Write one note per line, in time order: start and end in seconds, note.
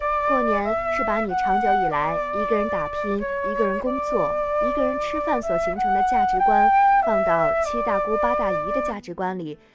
0.00 0.62 D5
0.64 1.27 E5
1.28 1.90 F#5
1.90 3.18 D5
3.19 3.83 C#5
3.84 5.42 D5
5.42 5.74 E5
5.75 6.39 F#5
6.39 7.02 G5
7.02 7.64 E5
7.64 8.92 D5